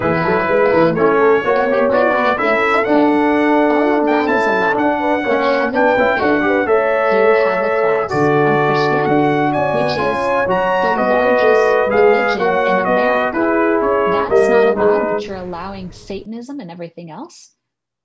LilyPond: <<
  \new Staff \with { instrumentName = "trumpet" } { \time 4/4 \tempo 4 = 126 b'2 cis''2 | d''4 e''4 fis''2~ | fis''8 g''8 a''4 fis''2 | g''4 fis''4 e''2~ |
e''4 d''2 fis''4 | gis''2 ais''4 dis''4~ | dis''4 f''4 fis''4 dis''4 | b'4 cis''4 dis''4 b'4 | }
  \new Staff \with { instrumentName = "horn" } { \time 4/4 gis'8 a'8 b'4 e'8 a'8 cis''4~ | cis''8 b'8 a'2.~ | a'2~ a'8 b'8 cis''4 | b'4 a'8 b'8 cis''2~ |
cis''4 a'2. | d''4 cis''2 b'4~ | b'2 cis''4 b'4 | gis'2 ais'4 gis'4 | }
  \new Staff \with { instrumentName = "trombone" } { \time 4/4 e'2 cis'4 fis'8 g'8 | fis'4 e'4 d'2~ | d'4 e'4 d'4 cis'4 | d'8 e'8 fis'8 g'8 a'2~ |
a'4 fis'2.~ | fis'4 f'4 fis'2~ | fis'4 gis'4 fis'2 | e'2 ais4 dis'4 | }
  \new Staff \with { instrumentName = "tuba" } { \time 4/4 e8 fis8 gis8 e8 a4 ais4 | b4 cis'4 d'2~ | d'4 cis'4 d'4 ais4 | b8 cis'8 d'4 a2~ |
a4 d2 d'4 | cis'8 b8 cis'4 fis4 b4 | a4 gis4 ais4 b4 | e'4 cis'4 g4 gis4 | }
>>